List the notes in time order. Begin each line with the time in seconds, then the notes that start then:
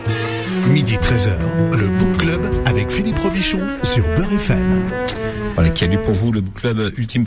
0.00 A#3
0.45 F#3
0.90 B3
1.36 E3
1.77 F#3
2.23 B2
3.12 E4
3.37 D#4
3.59 C#4
3.79 B3
4.01 A3
4.24 G#3
4.46 F#3
4.89 B3
5.14 A3
5.34 G#3
5.57 E3
5.79 A3